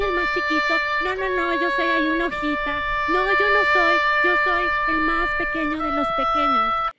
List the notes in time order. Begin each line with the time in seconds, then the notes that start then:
0.00 D5
1.17 C#5
2.30 D5
5.78 E5